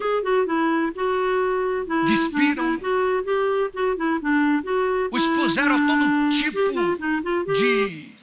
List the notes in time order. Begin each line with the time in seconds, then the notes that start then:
0.00 G#4
0.23 F#4
0.46 E4
0.95 F#4
1.86 E4
2.31 D4
2.55 E4
2.81 F#4
3.24 G4
3.73 F#4
3.96 E4
4.21 D4
4.63 F#4
5.12 E4
5.57 D4
6.53 G4
6.73 F4
6.98 D#4
7.23 F4
7.45 G4